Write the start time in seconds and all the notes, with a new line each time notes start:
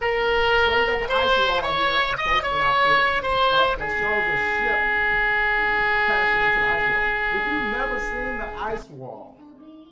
0.01 A#4
1.09 C5
1.62 C#5
2.17 D#5
2.43 C#5
3.22 C5
3.79 G#4